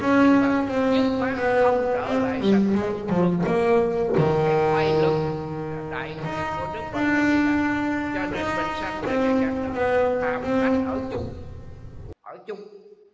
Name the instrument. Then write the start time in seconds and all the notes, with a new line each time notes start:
double bass
0.00 C#4
0.68 C4
1.36 B3
2.05 C4
2.40 G3
2.74 G#3
3.09 F3
3.46 A#3
4.17 D#3
6.24 D#4
6.93 D4
8.33 D#4
9.05 C4
9.74 B3
10.43 C4